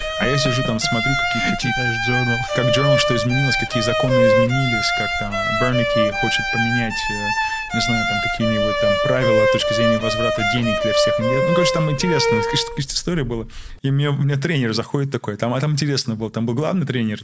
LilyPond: \new Staff \with { instrumentName = "violin" } { \time 4/4 \tempo 4 = 150 dis''2 f''2 | g''2~ g''16 d''4.~ d''16~ | d''16 g''4 dis''4 c''4 f''8.~ | f''4~ f''16 e''4 d''4 g''8.~ |
g''4~ g''16 a''2 f''8.~ | f''4 d''2 c''4 | d''4 dis''4 f''8 dis''8 d''4 | c''2 ais'2 | }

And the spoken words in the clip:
А я сижу там, смотрю, какие... какие journal. Как journal, что изменилось, какие законы изменились, как там Берники хочет поменять, э, не знаю, там какие-нибудь там правила с точки зрения возврата денег для всех инвесторов. Ну, короче, там интересно, история была. И мне, мне тренер заходит такой, там, а там интересно было, там был главный тренер,